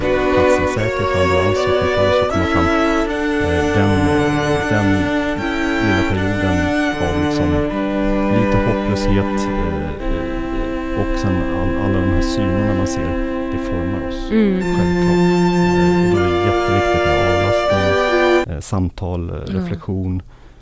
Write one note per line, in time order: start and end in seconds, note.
0.00 0.75 B3
0.00 0.76 D4
0.00 0.79 F#4
0.00 0.77 B4
0.77 1.54 A#3
0.77 2.32 F#4
0.77 1.54 C#5
0.77 1.95 C#5
1.54 2.29 B3
1.54 2.30 D5
1.95 2.31 B4
2.29 3.04 C#4
2.29 3.08 E4
2.29 7.69 A4
2.29 3.07 E5
3.04 3.81 D4
3.04 5.39 D4
3.04 5.37 F#5
3.83 4.60 D3
4.62 5.37 D4
5.37 6.14 C#4
5.37 6.13 E4
5.37 6.14 G5
6.13 9.98 D4
6.13 6.92 D4
6.13 7.70 F#5
6.92 7.69 D3
7.69 9.99 G3
7.69 10.00 B4
7.69 14.60 G5
9.99 14.61 C4
9.99 14.60 E4
9.99 16.12 C5
14.60 16.15 F3
14.60 17.67 F4
14.60 16.14 A5
16.12 17.68 A#3
16.12 18.43 D5
16.12 17.68 F5
17.68 18.44 B3
17.68 18.08 G4
17.68 18.44 G5
18.08 18.44 F4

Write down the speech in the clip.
platsen säker för ambulans och sjukvård och så komma fram. Den, den lilla perioden av liksom lite hopplöshet eh, eh, och sen all, alla de här synerna man ser, det formar oss. Mm. Självklart. Eh, och då är det jätteviktigt med avlastning, samtal, reflektion.